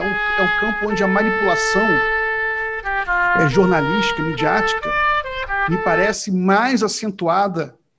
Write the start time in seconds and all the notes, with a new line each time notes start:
0.00 G#4
0.89 A4
2.83 G4
3.06 F4
3.52 A#4
4.38 A4
4.81 D5
5.24 C5
5.48 G4
5.70 A4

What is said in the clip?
um, é um campo onde a manipulação é, jornalística, midiática, me parece mais acentuada